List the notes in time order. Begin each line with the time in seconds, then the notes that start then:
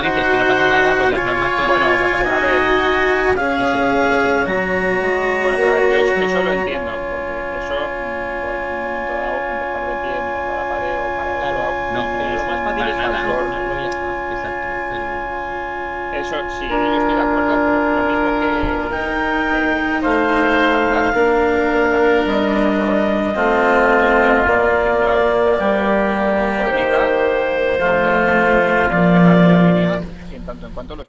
0.00 D#4 F#4 C5 F#5
1.11 F4 C#5 G#5
2.23 D#4 F#4 D#5
3.35 C#4 G#4 C#5 F5
4.45 F#3 F#4 A#5
5.00 G#3
5.55 A#3
6.14 F#3
6.65 C#4 F4
6.72 G#5
16.69 D4 A#4
18.90 D#4 G5
20.01 A3 C5 F5
21.13 A#3 D4 A#4
22.25 G3 D#5
23.34 A3 C4 F4
24.45 A#3 D5
25.59 G3 G4
26.68 D#3 C5
27.78 F3 A3 F4
28.90 A#2 F3 D5